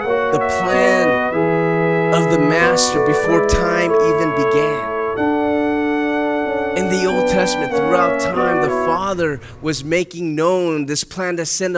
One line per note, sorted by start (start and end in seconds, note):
0.00 0.67 A#3
0.00 0.66 C#5
0.00 0.32 F#5
0.08 1.33 F#4
0.40 0.68 E5
0.66 1.31 B3
0.66 3.86 B4
0.66 1.31 D#5
1.31 2.59 E3
1.31 2.60 G#4
1.31 2.59 E5
2.60 2.92 B3
2.60 3.24 F#4
2.60 3.88 D5
2.93 3.22 A3
3.22 3.86 G#3
3.22 5.17 E4
3.86 5.13 A3
3.86 7.07 A4
3.86 5.16 C#5
5.16 6.44 D4
5.16 7.70 D4
5.16 7.07 F#5
6.45 7.09 C#4
7.07 7.69 B3
7.07 7.71 B4
7.07 7.70 G5
7.69 8.33 A#3
7.69 8.34 C#4
7.69 8.34 C#5
7.69 8.01 F#5
8.01 8.33 E5
8.34 8.98 B3
8.34 8.98 F#4
8.34 8.67 F#4
8.34 8.68 D5
8.67 8.99 E4
8.67 9.00 C#5